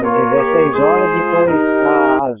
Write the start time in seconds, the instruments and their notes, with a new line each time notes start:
0.00 tuba A#3, trombone F4, horn A#4, trumpet C#5
0.37 trombone G4
0.72 tuba G#3, horn D#4, trombone G#4, trumpet C5
1.11 horn F4
1.47 trombone D#4, tuba D#4, horn G4, trumpet A#4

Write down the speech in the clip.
16 horas, depois às